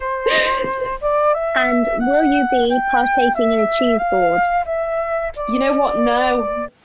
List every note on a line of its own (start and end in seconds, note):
0.00 1.00 C5
1.01 1.33 D5
1.33 1.99 E5
1.99 2.66 F#5
2.69 3.35 G5
3.35 3.98 E5
3.98 4.64 F5
4.65 5.32 E5
5.35 6.68 D5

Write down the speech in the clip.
And will you be partaking in a cheese board? you know what? No,